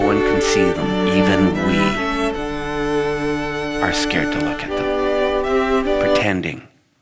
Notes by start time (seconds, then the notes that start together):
0.00 D4 F#4 A4
0.39 G4
0.75 F#3 A4 D5
1.54 G3 B4 E5
1.94 A3 C#4 A4
2.34 D3 D4 F#5
3.88 D4
4.67 B3 G4 D5
5.43 C4 E5
5.84 B3 D4 D5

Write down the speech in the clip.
one can see them, even we are scared to look at them, pretending,